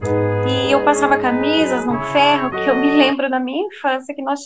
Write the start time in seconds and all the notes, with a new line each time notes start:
0.00 G#2 B3 D#4 G#4
0.61 G#3
0.92 C#4
1.23 D#4 G#4 B4
1.56 F#3
1.89 C#3 E4 C#5
2.50 F#3 F#4 A4 D#5